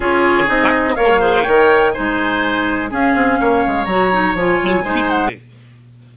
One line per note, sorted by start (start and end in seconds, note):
0.00 0.47 C#4
0.00 0.46 F4
0.00 0.94 G#4
0.00 0.48 C#5
0.46 0.97 C4
0.46 0.94 D#4
0.46 0.95 D#5
0.95 1.46 A#3
0.95 1.19 A#4
0.95 1.20 C#5
0.95 1.43 F5
1.20 1.44 G#4
1.20 1.43 C5
1.43 1.95 D#3
1.43 1.94 A#4
1.43 1.91 C#5
1.43 1.91 G5
1.91 2.89 D#4
1.91 2.90 C5
1.91 2.88 G#5
1.98 2.91 G#3
2.89 3.86 C#4
2.89 3.14 C#4
2.89 3.38 G#4
2.89 3.85 F5
3.14 3.38 C4
3.40 3.64 A#3
3.40 4.84 C#5
3.66 3.86 G#3
3.85 4.34 F#3
3.85 4.12 F#4
3.85 4.33 A#5
4.12 4.36 D#4
4.34 4.58 F3
4.34 4.83 F4
4.34 5.09 G#5
4.63 4.84 F#3
4.83 5.29 G#3
4.83 5.29 D#4
4.83 5.29 C5
5.09 5.29 F#5